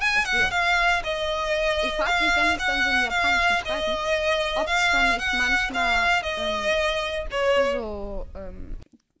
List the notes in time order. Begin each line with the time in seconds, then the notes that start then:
0.00 G#5
0.24 F#5
0.50 F5
1.03 D#5
2.05 F5
2.58 F#5
3.09 F5
3.65 D#5
4.66 F5
5.18 F#5
5.73 F5
6.22 D#5
7.30 C#5